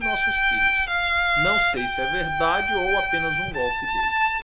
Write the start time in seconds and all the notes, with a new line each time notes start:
0.00 G5
0.87 F5
1.76 G5
3.54 A5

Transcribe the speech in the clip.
nossos filhos. Não sei se é verdade ou apenas um golpe dele.